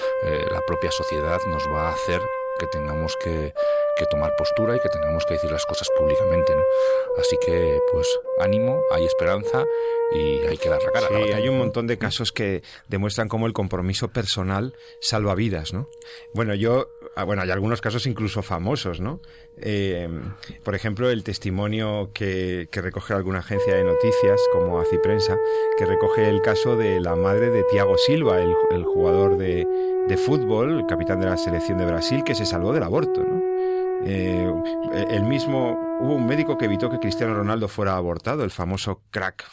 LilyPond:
\new Staff \with { instrumentName = "horn" } { \time 4/4 \tempo 4 = 51 c''2. d''4~ | d''4 c''4 b'4 c''4 | ais'4 c''4 ais'2~ | ais'1~ |
ais'1 | b'4 a'2 b'4 | a'8 g'8 fis'4 e'2 | fis'4 e'2. | }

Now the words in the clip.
eh, la propia sociedad nos va a hacer que tengamos que, que, tomar postura y que tengamos que decir las cosas públicamente, ¿no? Así que, pues, ánimo, hay esperanza y hay que dar la cara. Sí, hay un montón de casos que demuestran cómo el compromiso personal salva vidas, ¿no? Bueno, yo, ah, bueno, hay algunos casos incluso famosos, ¿no? Eh, por ejemplo, el testimonio que, que recoge alguna agencia de noticias, como Aciprensa, que recoge el caso de la madre de Tiago Silva, el, el jugador de, de fútbol, el capitán de la selección de Brasil, que se salvó del aborto, ¿no? Eh, el mismo, hubo un médico que evitó que Cristiano Ronaldo fuera abortado, el famoso crack